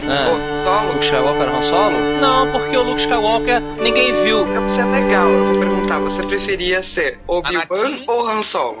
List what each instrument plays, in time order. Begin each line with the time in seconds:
0.00 cello D3, viola D4, violin A4 F#5
3.76 viola A3, violin F#4 D5
4.12 viola D4
4.44 cello G3, violin G4 B4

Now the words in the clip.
Ah. Solo? Luke Skywalker Han Solo? Não, porque o Luke Skywalker ninguém viu. Isso é legal. Eu vou perguntar: Você preferia ser Obi-Wan ou Han Solo?